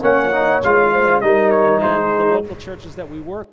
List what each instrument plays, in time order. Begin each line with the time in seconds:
0.00 tuba A#3, trombone C#4, horn C#5, trumpet F#5
0.31 trombone D#4
0.63 tuba G#3, trombone F4, trumpet F5
0.92 horn C5
1.20 tuba G3, trombone D#4, horn A#4, trumpet D#5
1.50 trumpet C#5
1.82 tuba G#3, horn G#4, trumpet C5